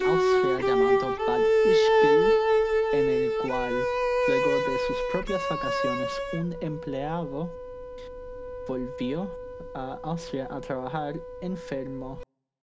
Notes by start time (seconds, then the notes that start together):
0.00 F#4
0.61 G4
1.17 A4
3.48 B4
5.26 C#5
6.42 B4